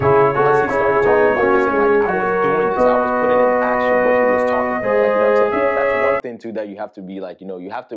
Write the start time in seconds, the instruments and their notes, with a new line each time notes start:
0.00 tuba C#3, trombone E4, horn G#4, trumpet C#5
0.34 trombone F#4, horn A4
0.69 tuba C#4, trombone E4, horn G#4
1.04 tuba B3, trombone D#4
1.35 tuba A#3, trombone C#4, horn F#4
1.71 tuba G#3, horn G#4
2.05 tuba F#3, trombone F#4, horn A#4
2.75 tuba B3, horn B4, trumpet D#5
4.82 tuba G#3, trombone G#4, horn C5
5.51 tuba C#4, horn C#5, trumpet E5